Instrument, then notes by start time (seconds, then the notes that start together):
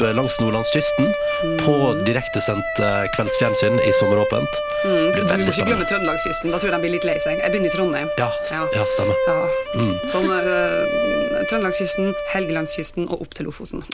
violin
0.00 D5
2.18 E5
3.24 C5
4.31 D5
5.36 E5
6.46 D5
8.59 C5
9.65 D5